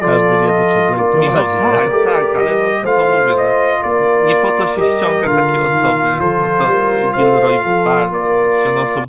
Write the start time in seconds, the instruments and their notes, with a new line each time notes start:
0.00 tuba F3, trombone F4, horn A4, trumpet D5
0.46 trumpet D#5
0.97 tuba A#3, horn A#4, trumpet D5
1.89 tuba A3, trombone G4
2.37 tuba G3, trumpet D#5
2.82 tuba A3, trombone F4, horn C5, trumpet F5
3.37 trumpet D#5
3.82 tuba A#3, horn A#4, trumpet D5
4.76 tuba G3, trombone G4, trumpet D#5
5.25 tuba D3, trombone F4, trumpet F5
5.70 tuba D#3
6.18 tuba F3, horn A4, trumpet C5
6.65 tuba G3, horn A#4
7.13 tuba A3, horn C5, trumpet F5
7.62 tuba F3, horn A4
8.10 tuba A#3, horn A#4, trumpet D5